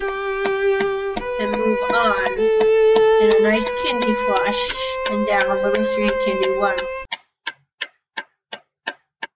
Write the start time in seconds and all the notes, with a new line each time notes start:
0.00 G4
1.19 B4
2.36 A4
3.52 B4
4.73 C5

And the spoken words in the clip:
and move on in a nice kidney flush and down liver three, kidney one.